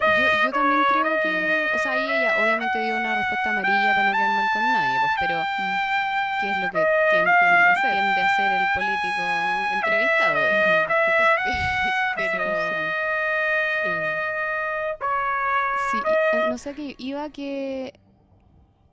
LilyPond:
\new Staff \with { instrumentName = "trumpet" } { \time 4/4 \tempo 4 = 116 dis''4 cis''4 dis''2 | e''4 fis''2 g''4 | a''2 g''2~ | g''4 dis''4 f''4 g''4~ |
g''4 gis''2 e''4 | dis''4 e''4 fis''4. e''8 | dis''1~ | dis''4 cis''2 dis''4 | }